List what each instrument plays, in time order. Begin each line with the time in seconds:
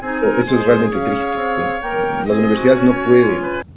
0.00 bassoon C4, clarinet D#4, oboe G#4, flute G#5
0.21 oboe A#4
0.46 bassoon G#3, clarinet G#4, oboe C5
0.90 bassoon C#4, oboe C#5, flute F5
1.35 bassoon C4
1.81 bassoon A#3, clarinet A#4, flute G5
2.25 bassoon C4, clarinet G#4, oboe D#5, flute G#5
2.52 clarinet F#4
2.74 bassoon C#4, oboe C#5
3.18 bassoon C#3, clarinet F4
3.42 oboe B4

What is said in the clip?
Eso es realmente triste. Las universidades no pueden,